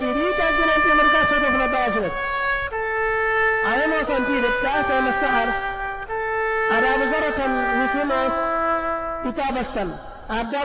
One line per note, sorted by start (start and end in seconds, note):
0.00 2.02 D5
2.03 2.70 C#5
2.71 4.06 A4
4.06 4.71 B4
4.71 6.06 G4
6.08 7.41 A4
7.41 8.07 G4
8.07 9.42 E4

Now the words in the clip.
دي تأكل أنت مركز سوتوف نباشرت أولا ما سنتي التاسع مسحر أراب زرة يسيموس كتابستن أبدا